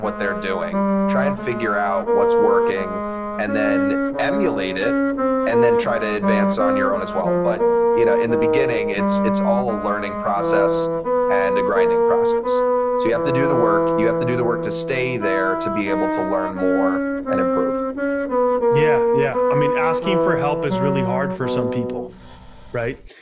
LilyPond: \new Staff \with { instrumentName = "bassoon" } { \time 4/4 \tempo 4 = 87 gis4 g4 gis4 ais4 | gis4 cis'4 cis4 cis'8 c'8 | ais8 gis8 g8 c'8 gis8 f8 ais4 | dis4 g4 gis4 e4 |
b4 ais4 b4 e4~ | e2 e'4 dis'4 | cis'4 c'4 cis'8 b8 ais4 | b4 e4 fis4 b,4 | }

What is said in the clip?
what they're doing, try and figure out what's working, and then emulate it and then try to advance on your own as well. But you know, in the beginning, it's it's all a learning process and a grinding process. So you have to do the work. You have to do the work to stay there to be able to learn more and improve. Yeah, yeah. I mean, asking for help is really hard for some people, right?